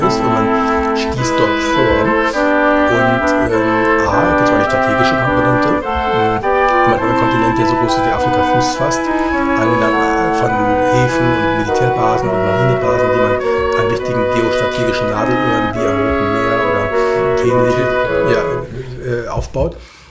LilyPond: <<
  \new Staff \with { instrumentName = "flute" } { \time 4/4 \tempo 4 = 103 a'2 b'4 c''4 | d''4 e''4 c''4 d''4 | e''4 d''4 fis''4 g''4 | a''4. g''8 fis''4 gis''4~ |
gis''4 fis''2 gis''4 | fis''4 e''4 dis''4 cis''4 | dis''2 gis''4 e''4~ | e''2 dis''4 cis''4 | }
  \new Staff \with { instrumentName = "oboe" } { \time 4/4 e'2 b'4. a'8 | g'2 a'4 g'4~ | g'2 c''4 d''4 | c''4 b'2. |
cis''2 b'2~ | b'4 ais'4 b'4 cis''4 | b'2 dis''4 cis''4~ | cis''2 b'2 | }
  \new Staff \with { instrumentName = "clarinet" } { \time 4/4 c'2 e'2 | d'4 c'8 d'8 e'4 d'4 | c'4 d'4 a'4 g'8 f'8 | e'2 dis'4 e'4~ |
e'2 dis'4 e'4 | fis'1~ | fis'2 dis'4 gis'4~ | gis'4 fis'2 gis'4 | }
  \new Staff \with { instrumentName = "bassoon" } { \time 4/4 a,4 a4 gis4 a4 | b4 c'8 b8 a4 b4 | c'4 b4 a4 b4 | c'4 e'4 b4 e'8 dis'8 |
cis'8 b8 a4 b4 e4 | dis8 e8 fis4 b4 ais4 | b2 c'4 cis'4~ | cis'8 b8 ais4 b4 e4 | }
>>